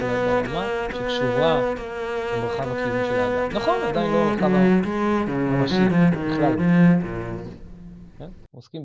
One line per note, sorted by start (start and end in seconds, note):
0.00 0.44 B3
0.46 0.90 A#3
0.91 1.76 B3
1.76 2.63 A#3
2.63 3.51 B3
3.51 3.94 A#3
3.94 4.38 G#3
4.39 4.83 F#3
4.84 5.27 G#3
5.27 5.70 C#3
5.70 5.90 F#3
5.90 6.12 F3
6.15 6.58 D#3
6.58 7.02 F3
7.02 7.46 A#2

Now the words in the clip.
אלא ברמה שקשורה למרחב הקיום של האדם. נכון, עדיין לא מרחב הממשי, בכלל לא. כן? עוסקים